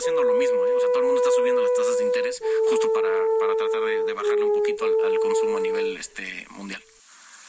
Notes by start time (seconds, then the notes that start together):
0.00 B4
2.41 A4
4.19 G#4
4.78 A4